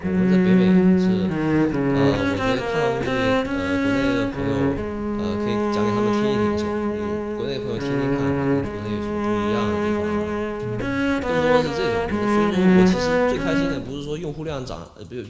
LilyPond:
\new Staff \with { instrumentName = "cello" } { \time 4/4 \tempo 4 = 139 fis2. dis4 | cis4 cis'8 c'8 ais4 c'4 | cis'2 cis4 gis4~ | gis1~ |
gis2 cis2 | gis1~ | gis4 cis'4 b4 ais4 | gis4 fis4 b4 cis'4 | }